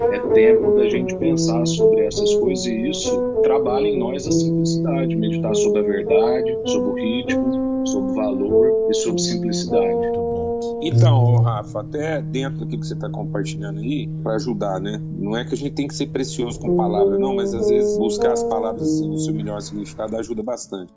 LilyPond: \new Staff \with { instrumentName = "tuba" } { \time 4/4 \tempo 4 = 99 b8 a8 gis8 fis8 e4 a8 gis8 | fis4 b8 a8 gis8 fis8 e4~ | e4 gis4 a4 b4 | c'2 a4 f4 |
ais2 ais,4 dis4~ | dis1~ | dis2.~ dis8 f8 | g4 gis4 ais4 dis4 | }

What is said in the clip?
É tempo da gente pensar sobre essas coisas e isso trabalha em nós a simplicidade, meditar sobre a verdade, sobre o ritmo, sobre valor e sobre simplicidade. Muito bom. Então, Rafa, até dentro do que você está compartilhando aí, para ajudar, né? Não é que a gente tem que ser precioso com palavras, não, mas às vezes buscar as palavras assim no seu melhor significado ajuda bastante.